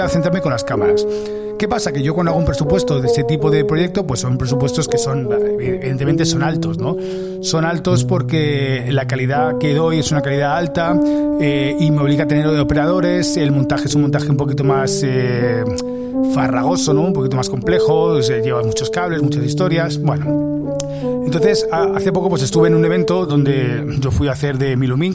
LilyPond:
\new Staff \with { instrumentName = "tuba" } { \time 4/4 \tempo 4 = 80 cis'4 gis2 cis'8 b8 | ais8 gis8 fis4 b8 ais8 gis8 fis8 | e4 fis4. b,4.~ | b,8 b4 cis'4 d'4.~ |
d'2~ d'8 d4 g8~ | g8 b4 c'4 g4 a8~ | a4. d4. d'8 cis'8 | b8 a8 g4 a4 d4 | }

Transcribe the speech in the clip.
a centrarme con las cámaras. ¿Qué pasa? Que yo cuando hago un presupuesto de este tipo de proyecto, pues son presupuestos que son, evidentemente son altos, ¿no? Son altos porque la calidad que doy es una calidad alta eh, y me obliga a tener operadores, el montaje es un montaje un poquito más eh, farragoso, ¿no? Un poquito más complejo, lleva muchos cables, muchas historias, bueno, entonces, hace poco pues estuve en un evento donde yo fui a hacer de Milumin,